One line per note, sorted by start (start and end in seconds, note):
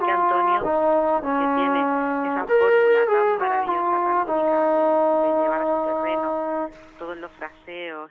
0.00 0.61 F4
0.64 1.22 D#4
1.22 2.45 C#4
2.48 3.07 A#4
3.07 3.38 G#4
3.39 3.67 F#4
3.67 4.27 F4
4.27 6.72 D#4